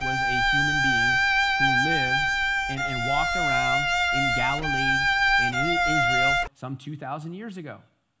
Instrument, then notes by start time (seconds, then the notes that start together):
violin
0.00 G5
2.77 F5
4.62 G5
5.52 F5